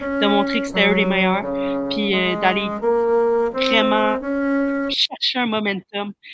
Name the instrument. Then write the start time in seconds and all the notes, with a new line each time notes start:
bassoon
0.00 C#4
0.73 F#3
1.41 C#3
2.11 G#3
2.80 A#3
3.52 C4
4.21 C#4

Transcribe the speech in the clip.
de montrer que c'était eux les meilleurs, puis euh, d'aller vraiment chercher un momentum